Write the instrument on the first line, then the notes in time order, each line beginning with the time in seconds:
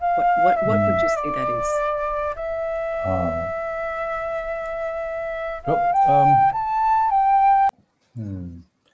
flute
0.00 F5
0.56 E5
1.16 D5
2.35 E5
5.63 F5
5.92 G5
6.52 A5
7.10 G5